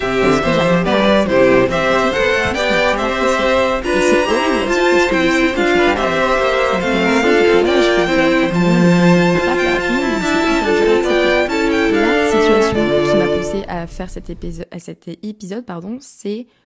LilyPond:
<<
  \new Staff \with { instrumentName = "violin" } { \time 4/4 \tempo 4 = 141 e''2 d''4 c''4 | e''4 fis''4 g''4 e''4~ | e''4 ais''2 a''4 | g''4 f''4 e''2 |
f''2 g''2 | a''2~ a''8 g''8 a''4~ | a''2 g''4 a''8 g''8 | f''4 e''4 d''2 | }
  \new Staff \with { instrumentName = "violin" } { \time 4/4 g'4 c''4 b'4 g'4 | c''2 d''4 c''4~ | c''4 b'4 c''2~ | c''4. b'8 c''2~ |
c''8 ais'8 a'4 d''4 c''4~ | c''1 | e''4 a'4 d''4 a'4~ | a'1 | }
  \new Staff \with { instrumentName = "viola" } { \time 4/4 c'4 g'2 e'4 | g'4 a'4 g'2~ | g'4 f'4 g'4 f'4 | e'4 f'4 g'2 |
c'4 f'2 e'4 | f'1 | e'4 f'2 e'4~ | e'8 d'4 cis'8 f'2 | }
  \new Staff \with { instrumentName = "cello" } { \time 4/4 c8 d8 e8 f8 g4 c4 | c'4 b8 a8 b4 c'4~ | c'4 d'4 e'4 f'4 | c'4 d'4 c'4 ais4 |
a4 d'8 c'8 ais4 c'4 | f2 f'4. e'8 | d'8 cis'8 d'8 c'8 b4 cis'4 | d'4 a4 d2 | }
>>